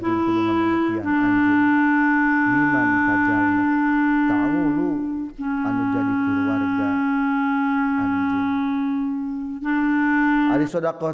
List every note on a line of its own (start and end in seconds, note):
0.00 1.01 E4
1.01 5.30 D4
5.38 9.61 C#4
9.61 10.69 D4